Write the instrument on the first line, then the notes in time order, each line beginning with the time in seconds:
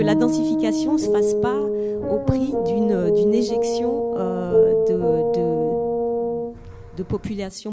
tuba
0.00 D#4
1.01 G#3
2.01 C#4
2.25 C4
2.52 A#3
3.01 G#3
3.48 A#3
4.50 A3
5.00 A#3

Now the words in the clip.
la densification se fasse pas au prix d'une éjection euh, de, de populations